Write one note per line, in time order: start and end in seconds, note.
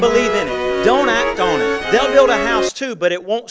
0.00 0.24 G#3
0.00 0.45 G#4
0.00 1.14 B4
0.00 0.47 E5
0.24 0.47 A#3
0.47 0.69 B3
0.47 1.14 F#4
0.47 0.92 D#5
0.69 0.92 C#4
0.92 1.14 D#4
0.92 1.34 C#5
1.14 1.37 E4
1.14 1.35 G#4
1.14 1.36 A#4
1.34 1.58 D#4
1.34 1.80 A4
1.34 1.59 C5
1.34 2.24 F#5
1.58 1.81 C#4
1.58 1.80 C#5
1.80 2.22 C4
1.80 2.48 G#4
1.80 2.25 D#5
2.22 2.67 C#4
2.22 2.48 C#5
2.22 2.47 E5
2.47 2.69 F#4
2.47 2.69 C5
2.47 2.69 D#5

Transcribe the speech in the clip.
believe in it, don't act on it, they'll build a house too, but it won't